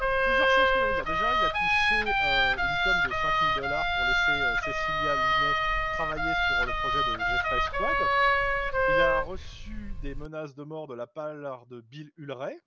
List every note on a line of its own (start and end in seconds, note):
0.00 1.03 C5
1.05 1.53 D#5
1.53 2.05 G#5
2.05 2.56 G5
2.57 3.08 F5
3.10 3.61 D#5
3.62 4.61 F5
4.61 6.15 D#5
6.16 6.66 F5
6.66 7.17 D#5
7.18 7.43 F5
7.43 7.69 D#5
7.72 8.72 C#5
8.72 9.23 C5